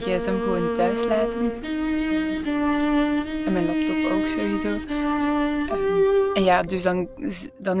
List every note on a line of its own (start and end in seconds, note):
0.00 1.62 A#3
1.63 2.44 D#4
2.44 3.25 D4
3.25 4.87 D#4
4.87 5.68 D4
5.68 6.49 G4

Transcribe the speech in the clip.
gsm gewoon thuis laten. En mijn laptop ook sowieso. Um, en ja, dus dan, dan